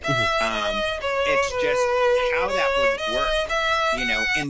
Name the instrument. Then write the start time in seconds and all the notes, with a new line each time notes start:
violin
0.03 E5
0.50 D#5
1.01 C#5
1.50 B4
2.48 C#5
2.97 D#5
3.49 E5
3.97 F#5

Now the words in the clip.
Mm-hmm. Um, it's just how that would work, you know, in